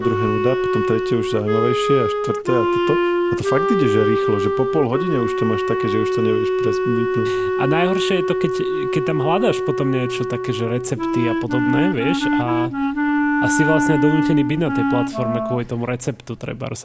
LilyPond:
\new Staff \with { instrumentName = "clarinet" } { \time 4/4 \tempo 4 = 123 fis'2. gis'4~ | gis'4 f'2 g'4~ | g'2 fis'2~ | fis'1~ |
fis'1~ | fis'2~ fis'8 e'4 d'8~ | d'8 cis'8 d'8 e'8 cis'8 d'4.~ | d'2 cis'4 a4 | }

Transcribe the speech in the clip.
druhé nuda, potom tretie už zaujímavejšie a štvrté a toto. A to fakt ide, že rýchlo, že po pol hodine už to máš také, že už to nevieš pres- vypnúť. A najhoršie je to, keď, keď tam hľadáš potom niečo také, že recepty a podobné, vieš, a, a si vlastne donútený byť na tej platforme kvôli tomu receptu trebárs,